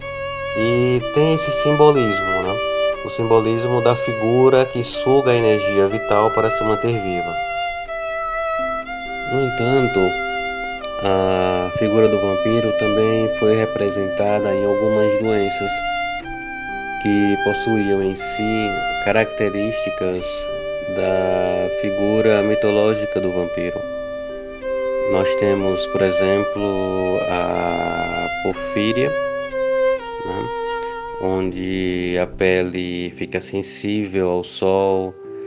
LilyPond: \new Staff \with { instrumentName = "violin" } { \time 4/4 \tempo 4 = 61 cis''4 d''4 e''8 d''8 cis''4~ | cis''4 d''4 e''4 f''4 | e''4 f''2 d''4~ | d''2~ d''8 c''4 f''8~ |
f''8 g''2 f''4 dis''8~ | dis''8 d''2.~ d''8~ | d''4 c''4 d''4 dis''4 | f''4 cis''4 c''8 ais'4. | }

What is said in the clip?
E tem esse simbolismo, né? O simbolismo da figura que suga a energia vital para se manter viva. No entanto, a figura do vampiro também foi representada em algumas doenças que possuíam em si características da figura mitológica do vampiro. Nós temos, por exemplo, a porfíria, né? onde a pele fica sensível ao sol,